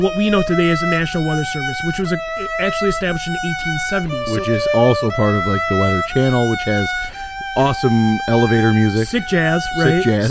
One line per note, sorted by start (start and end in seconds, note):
0.00 0.51 D#5
0.51 1.01 E5
1.01 2.03 F#5
2.04 3.04 E5
3.04 4.05 F#5
4.09 5.09 D5
5.09 6.08 E5
6.08 7.10 F#5
7.13 9.16 G5
9.17 10.17 F#5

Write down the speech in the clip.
what we know today as the National Weather Service, which was a, actually established in the 1870s. which so, is also part of like the Weather Channel, which has awesome elevator music. sick jazz, right? jazz.